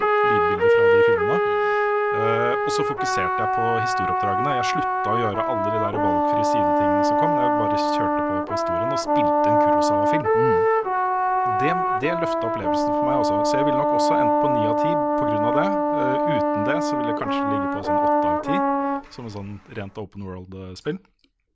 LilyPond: \new Staff \with { instrumentName = "trombone" } { \time 4/4 \tempo 4 = 101 gis'4 ais'4 gis'2~ | gis'4 fis'2.~ | fis'4 e'4 d'2~ | d'2~ d'16 e'4 d'8.~ |
d'4~ d'16 a'4 fis'4.~ fis'16~ | fis'16 e'4 d'2~ d'8.~ | d'1~ | d'4 cis'4 d'4 cis'4 | }